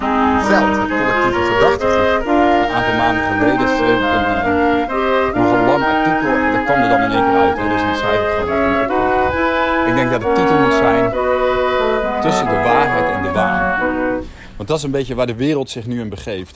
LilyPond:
<<
  \new Staff \with { instrumentName = "flute" } { \time 4/4 \tempo 4 = 135 gis'4 ais'4 c''4 cis''4 | dis''4 f''4 g''2~ | g''4 f''2 dis''4 | f''4 g''4 gis''4 f''4 |
g''4 gis''4 dis''4 e''4 | fis''4 gis''2 fis''4 | e''4 dis''2. | e''8 dis''8 cis''2 b'4 | }
  \new Staff \with { instrumentName = "oboe" } { \time 4/4 dis'2 gis'4 ais'4 | c''4 ais'2. | c''2 ais'4 c''4 | ais'2 gis'2 |
ais'4 c''2 cis''4 | b'2. cis''4~ | cis''4 b'2~ b'8 a'8 | gis'2 fis'2 | }
  \new Staff \with { instrumentName = "clarinet" } { \time 4/4 c'4 dis'4. f'4 g'8 | gis'4 f'4 dis'2~ | dis'2 d'4 g'4 | f'4 dis'2 cis'4~ |
cis'4 dis'4 gis'2 | fis'4 e'2 cis'4~ | cis'4 fis'2 b4~ | b2 ais4 dis'4 | }
  \new Staff \with { instrumentName = "bassoon" } { \time 4/4 gis4 g4 gis4 ais4 | c'4 d'4 dis'4. d'8 | c'8 ais8 gis4 ais4 c'4 | d'4 dis'4 c'4 cis'4 |
ais4 gis2 cis'4 | dis'4 e'2 ais4~ | ais4 b4. a8 gis8 fis8 | e8 dis8 e8 cis8 fis4 b,4 | }
>>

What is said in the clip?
veld, het collectieve gedachtegoed. Een aantal maanden geleden schreef ik een, uh, nogal lang artikel. En dat kwam er dan in één keer uit. Hè? Dus dan schrijf ik gewoon wat er in me opkomt. Ik denk ja, de titel moet zijn Tussen de waarheid en de waan. Want dat is een beetje waar de wereld zich nu in begeeft.